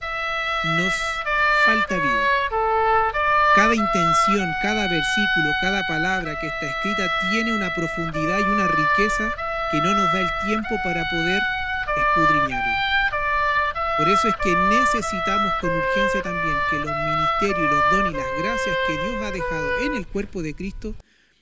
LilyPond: \new Staff \with { instrumentName = "oboe" } { \time 4/4 \tempo 4 = 96 e''2 d''4 cis''4 | a'4 d''4 e''4 fis''4~ | fis''2 e''2~ | e''4 d''2 e''4~ |
e''4 fis''2 d''4 | g''4 d''4 e''4 d''4 | e''4 c''4 d''4 e''4 | d''4 c''2 b'4 | }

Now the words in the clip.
nos falta vida. Cada intención, cada versículo, cada palabra que está escrita tiene una profundidad y una riqueza que no nos da el tiempo para poder escudriñarla. Por eso es que necesitamos con urgencia también que los ministerios y los dones y las gracias que Dios ha dejado en el cuerpo de Cristo